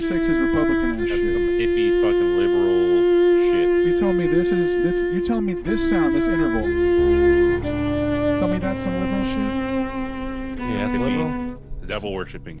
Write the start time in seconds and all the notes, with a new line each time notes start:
0.00 E4
0.97 F4
5.66 E4
6.63 F4
7.62 D4
8.60 C4
10.58 B3